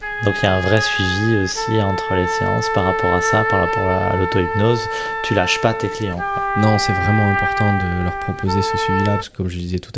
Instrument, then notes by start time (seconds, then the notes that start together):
oboe
0.01 G#4
1.55 A4
6.17 G4
8.46 A4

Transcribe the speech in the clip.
Donc il y a un vrai suivi aussi entre les séances par rapport à ça, par rapport à l'auto-hypnose. Tu lâches pas tes clients. Non, c'est vraiment important de leur proposer ce suivi-là, parce que comme je disais tout